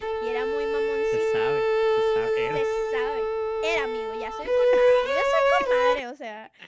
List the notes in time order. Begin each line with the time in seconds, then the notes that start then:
0.00 A4
4.46 B4
5.06 C#5
5.66 B4